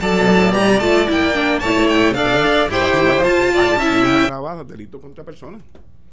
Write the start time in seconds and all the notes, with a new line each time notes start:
0.00 F#3 A4 D5 A5
0.51 G3 G4 A#5
0.79 A3 F4 A5
1.07 A#3 E4 G5
1.33 D4
1.59 A3 E4 C#5 A5
1.89 G5
2.13 D4 A4 D5 F5
2.68 E4 G4 C5 G5
3.23 F4 A5
3.53 D5
3.75 C#4 E5
3.81 E4
4.04 G5